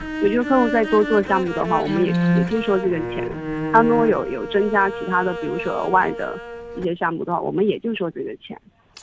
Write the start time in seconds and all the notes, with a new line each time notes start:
0.00 D#4
0.42 D4
0.83 D#4
1.01 D4
1.26 C4
1.46 A#3
1.65 A3
1.86 G3
2.06 F3
2.48 A#3
2.90 A#2
3.32 D#3
4.12 A#3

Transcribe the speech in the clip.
有些客户再多做项目的话，我们也也就收这个钱。他如果有有增加其他的，比如说额外的一些项目的话，我们也就收这个钱。